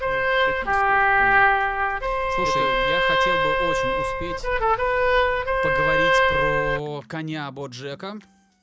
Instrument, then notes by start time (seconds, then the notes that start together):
oboe
0.00 C5
0.65 G4
2.01 C5
4.43 B4
4.60 A4
4.78 B4
5.45 C5